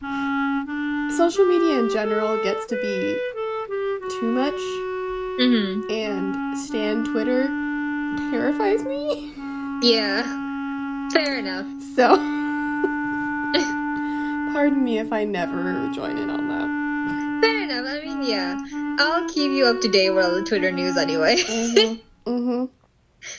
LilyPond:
\new Staff \with { instrumentName = "clarinet" } { \time 4/4 \tempo 4 = 90 cis'4 d'4 g'4 a'4 | b'4 a'8 g'8 fis'2~ | fis'4 cis'4 d'2~ | d'2 cis'2~ |
cis'2 d'2~ | d'2. cis'4 | d'2. cis'4 | d'8 e'8 fis'4 e'8. d'16 cis'4 | }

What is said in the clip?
social media in general gets to be too much. Mm-hmm. And Stan Twitter terrifies me. Yeah. Fair enough. So pardon me if I never join in on that. Fair enough. I mean, yeah. I'll keep you up to date with all the Twitter news anyway. mm-hmm. Mm-hmm.